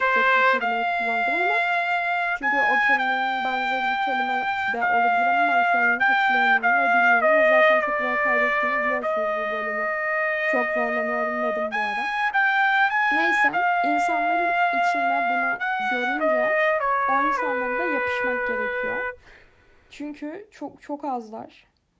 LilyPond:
\new Staff \with { instrumentName = "trumpet" } { \time 4/4 \tempo 4 = 100 c''4 f''2. | gis''4 g''2. | f''2 g''4 f''4 | dis''4 d''2 dis''4~ |
dis''2.~ dis''8 gis''8~ | gis''8 g''4 gis''4 f''4.~ | f''2 fis''4 dis''4 | cis''4 b'2. | }